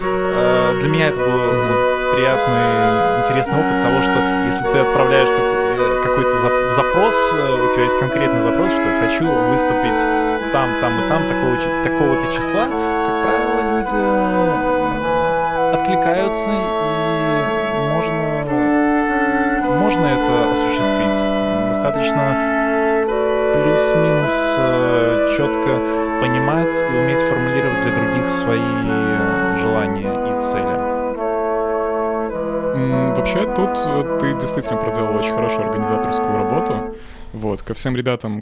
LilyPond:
<<
  \new Staff \with { instrumentName = "flute" } { \time 4/4 \tempo 4 = 52 cis''4 dis''4 f''4 fis''4~ | fis''4 dis''4 b'4 e''4 | fis''4 gis''2 fis''4~ | fis''4 gis''8 fis''8 e''2 |
fis''2 e''2 | d''4 e''8 d''8 cis''4 b'4 | cis''4 a'4 b'4 cis''4 | b'2 cis''2 | }
  \new Staff \with { instrumentName = "oboe" } { \time 4/4 ais'4 b'2 ais'4 | cis''4 b'2~ b'8 gis'8 | b'2~ b'8 cis''16 dis''16 cis''4 | b'2 cis''2 |
a'4 b'2 a'4 | b'2~ b'8 a'8 gis'4~ | gis'4 fis'4 e'2~ | e'1 | }
  \new Staff \with { instrumentName = "clarinet" } { \time 4/4 fis'2 gis'4 cis'4 | fis'2 gis'8 fis'8 e'4 | dis'4 e'2. | dis'4 e'2. |
d'2. cis'4 | fis'4 e'2. | cis'2 b4 a4 | gis8 a8 b8 gis8 a4 b4 | }
  \new Staff \with { instrumentName = "bassoon" } { \time 4/4 fis4 b4 gis4 fis4 | ais4 b4 e'8 dis'8 cis'4 | b8 a8 gis8 fis8 e4 a4 | b4 e4 a2 |
d'8 cis'8 b8 a8 g4 a4~ | a4 gis4 a4 e4 | f4 fis4 gis4 a4 | e8 fis8 gis8 e8 a2 | }
>>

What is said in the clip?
Э, для меня это был mm-hmm. вот приятный, интересный опыт того, что если ты отправляешь э, какой-то запрос, э, у тебя есть конкретный запрос, что я хочу выступить там, там и там такого, такого-то числа, как правило, люди откликаются, и можно, можно это осуществить. Достаточно плюс-минус э, четко понимать и уметь формулировать для других свои э, желания и цели. Вообще, тут э, ты действительно проделал очень хорошую организаторскую работу. Вот, ко всем ребятам,